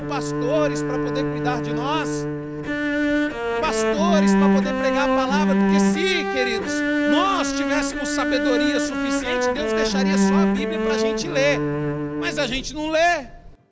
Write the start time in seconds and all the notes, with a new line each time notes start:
0.00 D3
2.66 D4
3.31 A#3
3.65 A3
3.96 G3
4.63 C4
5.28 G3
5.94 G4
6.65 D4
7.25 C#4
7.93 D4
8.89 C#4
9.22 B3
9.57 A3
9.90 G3
10.57 A3
11.21 D3